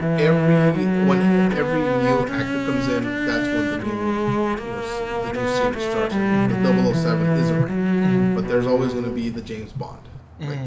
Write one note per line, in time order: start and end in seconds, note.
0.00 0.74 E3
0.74 1.51 F#3
1.53 2.27 B3
2.27 3.02 C#4
3.02 3.79 D4
3.82 4.58 G#3
4.58 5.34 A#3
5.34 5.73 B3
5.74 6.11 A3
6.11 6.49 G3
6.51 6.89 F#3
6.92 7.67 E3
7.67 8.43 F#3
8.43 9.20 B2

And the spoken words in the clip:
every when every new actor comes in, that's when the new, you know, the new series starts, and Mhm. the 007 is a rank. Mhm. But there's always going to be the James Bond. Like Mhm.